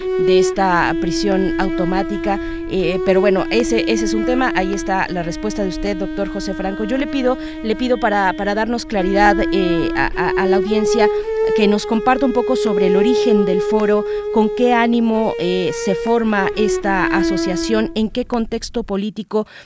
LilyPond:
\new Staff \with { instrumentName = "viola" } { \time 4/4 \tempo 4 = 107 fis'4 e'2.~ | e'4 fis'4 e'2~ | e'4 dis'2.~ | dis'1 |
e'2 fis'4 gis'4 | a'4 gis'2.~ | gis'2. ais'4~ | ais'4 gis'8 fis'8 e'2 | }